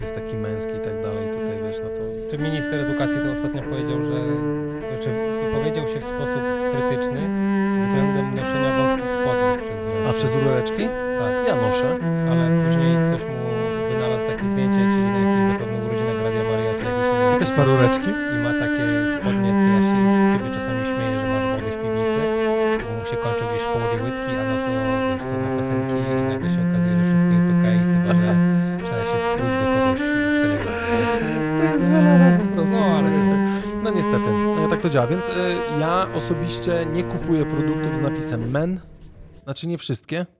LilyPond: \new Staff \with { instrumentName = "cello" } { \time 4/4 \tempo 4 = 50 a2 d'4 d4 | a4 b4 g4 c'8 b8 | a4 b4 e4 a4 | g4 a4 b8 c'8 d'4 |
g4 c'4 a4 ais4 | c'4 c4 f2 | ais8 c'8 d'8 ais8 dis8 f8 g4 | gis4 ais4 ais,4 dis4 | }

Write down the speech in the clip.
jest taki męski i tak dalej. Tutaj wiesz, no to. Czy minister edukacji to ostatnio powiedział, że. Znaczy, wypowiedział się w sposób krytyczny względem noszenia wąskich spodni przez mężczyzn. A przez rureczki? Tak. Ja noszę ale później ktoś mu wynalazł takie zdjęcie, jak siedzi na jakichś zapewne urodzinach Radia Maria czy jakiejś innej I też ma rureczki? I ma takie spodnie, co ja się z ciebie czasami śmieję, że masz wody w piwnicy, bo mu się kończą gdzieś w połowie łydki, a na to, wiesz, są mokasynki i nagle się okazuje, że wszystko jest ok, chyba że trzeba się spróć do kogoś w telewizji. Nie? To jest żelada po prostu. No, ale to... no niestety, e, tak to działa. Więc y, ja osobiście nie kupuję produktów z napisem men, znaczy nie wszystkie.